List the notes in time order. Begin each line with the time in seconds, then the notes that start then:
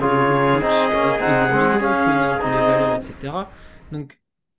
0.00 C#3 F4 G#4 C#5
0.61 C4 D#4 D#5
0.92 A#3 C#4
1.19 C4 D#4 F#5
1.51 G#3 C4
1.79 C#4 F5
2.41 C4 D#4 D#5